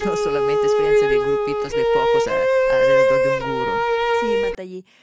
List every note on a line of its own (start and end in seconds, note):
0.00 1.70 G#4
1.70 2.27 A#4
2.27 3.40 C5
3.40 4.53 A#4